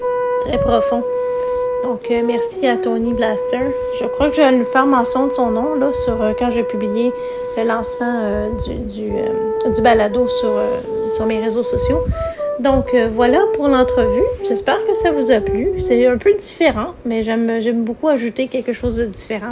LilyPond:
\new Staff \with { instrumentName = "horn" } { \time 4/4 \tempo 4 = 119 b'4 cis''4 b'2 | ais'4 fis'4 b'2~ | b'1~ | b'1~ |
b'2 a'2 | b'4. a'4. b'4 | e''8 d''8 cis''8 b'8 a'4 b'4~ | b'8 g'8 a'4. g'8 fis'4 | }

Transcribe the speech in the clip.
très profond. Donc, euh, merci à Tony Blaster. Je crois que je vais lui faire mention de son nom là, sur, euh, quand j'ai publié le lancement euh, du, du, du, balado sur, sur mes réseaux sociaux. Donc, voilà pour l'entrevue. J'espère que ça vous a plu. C'est un peu différent, mais j'aime beaucoup ajouter quelque chose de différent.